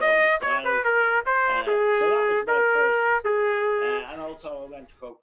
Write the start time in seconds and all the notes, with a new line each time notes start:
0.00 D#5
0.41 C#5
0.64 B4
0.84 A#4
1.25 C5
1.66 G#4
2.47 A#4
3.24 G#4